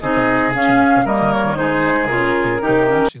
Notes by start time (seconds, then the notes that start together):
0.00 C4 D#4 G#4 D#5
0.53 C#4 F5
1.04 G3 A#3 A#4 D#5
1.32 C#5
1.55 G#3 D#4 G#4 C5
2.06 C#3 F4 A#4
2.60 D#3 D#4 G4
2.87 C#4